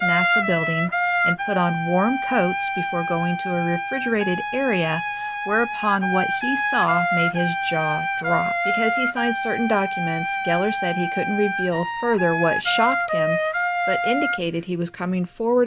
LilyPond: \new Staff \with { instrumentName = "trumpet" } { \time 4/4 \tempo 4 = 133 f''4 e''4 f''4 g''4~ | g''1~ | g''4~ g''16 gis''2~ gis''8.~ | gis''4~ gis''16 g''4 gis''4 f''8.~ |
f''16 g''2 f''4.~ f''16~ | f''16 g''2.~ g''8.~ | g''2 ais''4 gis''4 | f''4 dis''4 f''2 | }